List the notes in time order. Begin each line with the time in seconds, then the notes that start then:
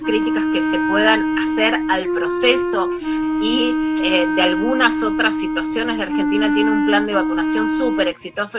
0.00 D#4
2.00 F4
3.00 D#4
6.06 D4
7.07 D#4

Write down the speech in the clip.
críticas que se puedan hacer al proceso, y eh, de algunas otras situaciones. La Argentina tiene un plan de vacunación súper exitoso